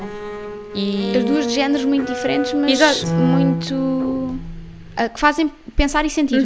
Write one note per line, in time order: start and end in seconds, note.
0.00 0.99 G#3
0.99 1.99 A#3
2.00 3.00 B3
3.01 4.01 E3